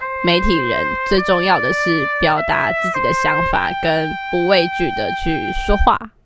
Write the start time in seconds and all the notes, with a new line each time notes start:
0.00 C5
1.17 D5
2.36 E5
2.94 C5
3.53 G5